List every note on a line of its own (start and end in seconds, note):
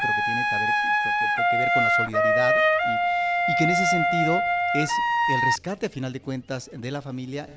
0.00 1.37 G#5
1.37 2.06 F5
2.13 2.78 D#5
2.78 4.88 F5
4.88 5.56 A#5